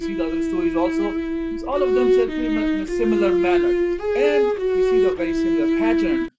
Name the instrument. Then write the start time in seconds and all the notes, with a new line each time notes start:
viola
0.00 E4
1.72 F#4
2.28 D#4
2.88 F4
3.99 G#4
4.57 F#4
5.17 E4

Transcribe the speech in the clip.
see the other stories also. All of them said pretty much in a similar manner. And we see the very similar pattern